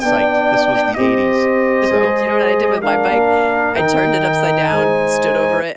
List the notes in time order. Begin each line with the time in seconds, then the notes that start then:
0.00 B3 D4 D5 G5
0.93 C4 G4 C5 D#5
1.89 G#3 G#4
2.80 D4 A#4 F5
3.08 A#3
3.75 D#3 D#4 G5
4.68 G#3 C5 G#5